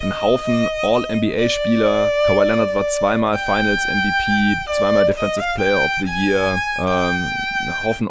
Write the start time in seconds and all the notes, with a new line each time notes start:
0.00 D#5
1.38 D5
3.32 G5
4.66 D5
5.17 D#5
5.39 F5
5.58 G5
6.06 G#5
6.86 G5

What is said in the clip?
ein Haufen All-NBA-Spieler. Kawhi Leonard war zweimal Finals MVP, zweimal Defensive Player of the Year, ähm, ein Haufen